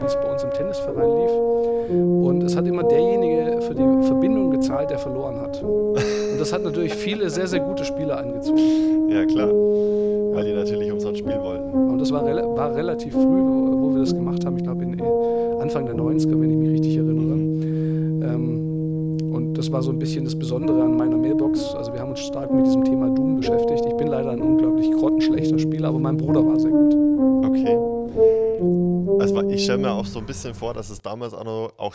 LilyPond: \new Staff \with { instrumentName = "tuba" } { \time 4/4 \tempo 4 = 64 cis'4 ais4 f4 ais4 | c'4 cis'4 gis2 | cis'4 dis'4 gis2 | cis'8 c'8 ais4 c'4 f4 |
ais4 dis2.~ | dis2 dis'4 cis'4 | c'4 ais4 dis'4 dis4 | dis'8 d'8 c'8 ais8 a8 f8 g4 | }